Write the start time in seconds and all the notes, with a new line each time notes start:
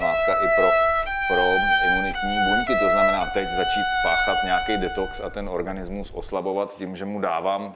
0.00 E5
1.05 G5
2.14 F#5
2.67 E5
3.19 F#5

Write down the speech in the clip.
látka i pro, pro imunitní buňky. To znamená teď začít páchat nějaký detox a ten organismus oslabovat tím, že mu dávám